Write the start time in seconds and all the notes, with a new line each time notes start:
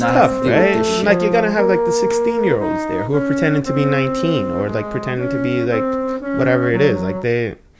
0.00 C4
0.53 A3
1.06 F3
1.55 A#3
2.58 D#4
3.11 C#4
3.64 C4
4.66 G#3
5.16 C#4
5.70 C4
6.20 C#4
6.72 F#3